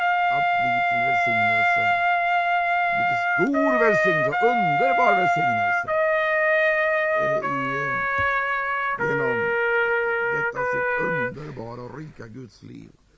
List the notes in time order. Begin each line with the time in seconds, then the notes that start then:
0.00 F5
3.53 D#5
4.32 F5
5.87 D#5
7.41 C#5
8.99 A#4
10.55 B4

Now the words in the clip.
att bli till välsignelse. Bli till stor välsignelse, underbar välsignelse eh, i, eh, genom detta sitt underbara och rika Guds liv.